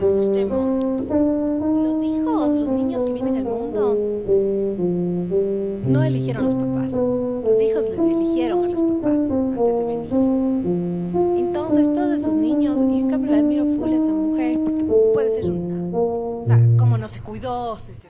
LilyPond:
\new Staff \with { instrumentName = "tuba" } { \time 4/4 \tempo 4 = 113 g4 c'4 d'4 dis'4~ | dis'8 d'8 c'8 b8 c'8 ais8 gis4 | g4 f4 g4 c4 | c'4 b4 a4 e'4 |
f'8 e'8 d'8 c'8 ais4 c'4 | f4 f'4 d'4 dis'8 d'8 | c'4 d'4 dis'2 | a4 f4 ais4 ais,4 | }